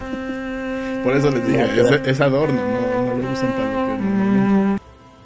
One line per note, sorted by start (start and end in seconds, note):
0.00 2.40 C4
2.41 3.21 B3
3.22 3.99 C4
3.99 4.78 G3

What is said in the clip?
Por eso les dije, es, es, adorno, no, no lo usen para lo que normalmente.